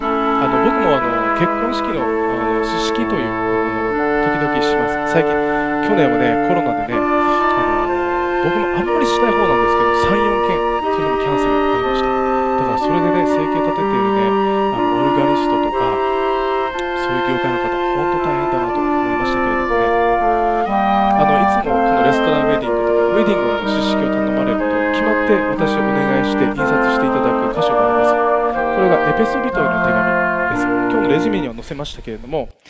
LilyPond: <<
  \new Staff \with { instrumentName = "flute" } { \time 4/4 \tempo 4 = 61 a'4 b'4 cis''2 | fis''2 f''4 a''4~ | a''4 ais''2. | a''4. ais''2~ ais''8~ |
ais''4 a''2. | f''4 g''4 f''8 dis''8 d''4 | dis''4 c''4 ais'4 c''4 | d''4 c''2 ais'4 | }
  \new Staff \with { instrumentName = "oboe" } { \time 4/4 e'2 a'2~ | a'2. d''4 | c''4 d''2 dis''4~ | dis''4 d''2. |
c''2. d''4~ | d''4 dis''8 d''8 c''4 ais'4~ | ais'4 gis'4 g'4 f'8 dis'8 | d'4 g'4 f'2 | }
  \new Staff \with { instrumentName = "clarinet" } { \time 4/4 cis'4 e'2. | d'2. f'4~ | f'2. g'4~ | g'4 fis'4 g'4 f'4 |
g'4 f'2.~ | f'4 ais4 c'4 f'4 | dis'2~ dis'8 d'8 c'4 | ais2 a4 d'4 | }
  \new Staff \with { instrumentName = "bassoon" } { \time 4/4 a4 gis4 a4 a,4 | d2. d'8 dis'8 | f'4 ais2 dis'8 d'8 | c'4 d'4 g4 d'4 |
e'4 f'4. e'8 d'8 c'8 | ais8 a8 g4 a4 ais8 gis8 | g4 gis4 g4 a4 | ais4 dis4 f4 ais,4 | }
>>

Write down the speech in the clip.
あの僕もあの結婚式のあの式というものを時々します。最近去年はねコロナでね あの僕もあんまりしない方なんですけども34件それでもキャンセルになりました。だからそれでね生計立てているねあのオルガニストとかそういう業界の方本当大変だなと思いましたけれどもね。あのいつもこのレストランウェディングとかウェディングの出式を頼まれると決まって私お願いして印刷していただく箇所があります。これがエペソビトへの手紙です。今日のレジュメには載せましたけれども